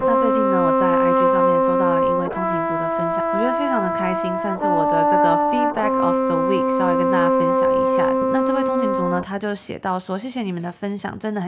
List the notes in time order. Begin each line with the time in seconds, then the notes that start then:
0.00 C4
2.31 E4
4.58 D4
5.80 C4